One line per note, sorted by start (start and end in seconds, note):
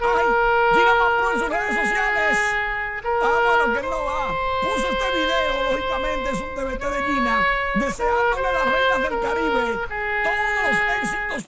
0.00 1.50 A#4
1.50 3.02 G#4
3.04 3.80 A#4
3.81 6.79 C5
6.79 7.93 C#5
7.99 8.36 A#4
8.36 9.10 C5
9.10 9.86 A#4
9.89 11.40 G#4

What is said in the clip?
¡Ay! Gina Mambrú en sus redes sociales. Vámonos, que él no va. Puso este video, lógicamente es un TBT de Gina, deseándole a las reinas del Caribe todos los éxitos